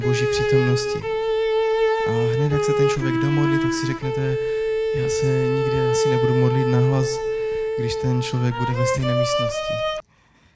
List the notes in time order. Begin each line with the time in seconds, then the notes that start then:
0.01 G#4
1.01 A4
2.49 G#4
3.00 E4
4.01 A4
8.50 A#4
8.74 C5
9.02 D5
9.51 D#5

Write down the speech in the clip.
boží přítomnosti. A hned, jak se ten člověk domodlí, tak si řeknete, já se nikdy asi nebudu modlit nahlas, když ten člověk bude ve stejné místnosti.